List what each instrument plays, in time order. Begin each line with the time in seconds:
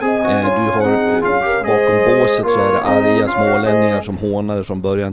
0.00 tuba C4, trombone G#4, horn D#5, trumpet G#5
0.23 trombone F#4
0.42 tuba C#4, trombone F4, horn C#5
0.80 tuba C4, trombone D#4, horn G#4, trumpet F#5
1.21 tuba C#4, trombone F4, trumpet F5
1.41 trombone G4, horn A#4
1.63 tuba G#3, trombone G#4, horn C5, trumpet D#5
2.42 tuba A#3, trombone F4, horn A#4, trumpet C#5
2.84 tuba C4, trombone D#4, horn G#4, trumpet D#5
3.25 tuba C#4, trombone F4, horn C#5, trumpet F5
3.46 trombone F#4
3.64 tuba G#3, trombone G#4, horn C5, trumpet D#5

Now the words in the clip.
Eh, du har eh, bakom båset så är det arga smålänningar som hånar från början